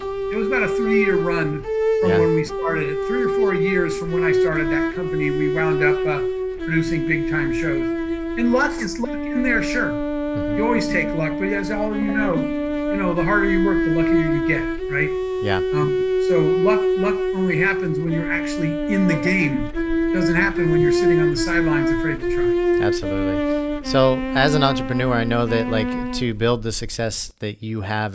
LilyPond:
\new Staff \with { instrumentName = "viola" } { \time 4/4 \tempo 4 = 73 g'2 a'4 g'4~ | g'4 fis'8 e'8 fis'2 | e'2. d'4~ | d'2~ d'8 cis'8 d'4 |
e'2 fis'2~ | fis'2 d'2 | e'4 f'4 e'4 f'4 | d'4 c'2 b4 | }